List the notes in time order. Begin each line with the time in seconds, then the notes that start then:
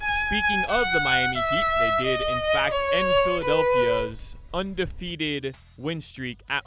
0.00 G#5
0.68 F#5
1.34 E5
2.03 D#5
2.71 C#5
3.41 B4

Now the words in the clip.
Speaking of the Miami Heat, they did in fact end Philadelphia's undefeated win streak at